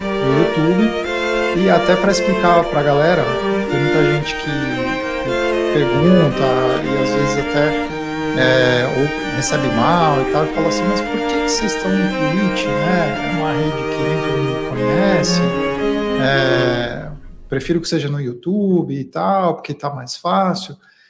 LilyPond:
<<
  \new Staff \with { instrumentName = "violin" } { \time 4/4 \tempo 4 = 114 d''4. dis''8 f''4 d''4 | c''4 d''2 f''4 | g''2 f''8 dis''8 d''4 | dis''4 f''2 g''4~ |
g''1 | f''2 g''2 | f''4. dis''2~ dis''8 | c''4 cis''4 dis''4 cis''4 | }
  \new Staff \with { instrumentName = "violin" } { \time 4/4 ais'2 c''4 ais'4 | c''4 ais'2.~ | ais'4 c''2 ais'8 gis'8 | g'4 c''4 ais'2~ |
ais'2 d''4 g'4 | c''4 ais'2 c''4~ | c''4 ais'2. | gis'1 | }
  \new Staff \with { instrumentName = "viola" } { \time 4/4 g'4 f'2.~ | f'2 g'4 f'4 | dis'2 f'2 | dis'2 d'4 dis'4~ |
dis'2 d'4 dis'4~ | dis'4 d'4 dis'2~ | dis'4 d'4 g'2 | dis'4 gis8 cis'4 c'8 f'4 | }
  \new Staff \with { instrumentName = "cello" } { \time 4/4 g8 a8 ais4 a4 ais4 | a4 ais4 a8 g8 d'4 | dis'8 d'8 c'8 ais8 a4 ais8 b8 | c'8 ais8 gis4 ais4 dis4~ |
dis4 dis'8 d'8 c'8 b8 c'8 ais8 | gis4 ais4 dis'8 d'8 c'8 ais8 | gis4 ais4 dis2 | gis8 fis8 f8 dis16 cis16 gis4 cis4 | }
>>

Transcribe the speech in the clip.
do YouTube, e até para explicar para a galera, tem muita gente que, que pergunta e às vezes até é, ou recebe mal e tal, e fala assim, mas por que, que vocês estão no Twitch, né? É uma rede que nem todo mundo conhece, é, prefiro que seja no YouTube e tal, porque está mais fácil.